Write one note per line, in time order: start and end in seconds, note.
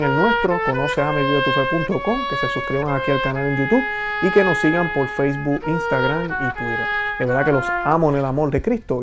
0.00 0.48 A#4
0.49 0.73 A4
0.73 0.96 B4
0.96 1.90 C5
1.90 2.85 C#5
2.86 3.34 C5
3.34 5.60 G#4
5.62 6.29 A#4
6.29 6.52 F#4
6.55 7.26 G#4
7.27 7.50 F#4
7.50 7.97 F4